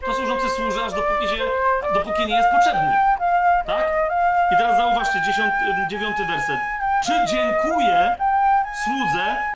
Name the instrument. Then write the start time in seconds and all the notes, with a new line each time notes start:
flute
0.01 C5
0.91 D5
1.38 C5
1.82 D5
2.05 D#5
2.29 F5
2.72 G5
3.18 F5
3.65 D#5
4.09 F5
4.99 G5
5.92 G#5
6.81 G5
7.05 F5
7.26 D#5
7.70 F5
8.18 G5
8.63 G#5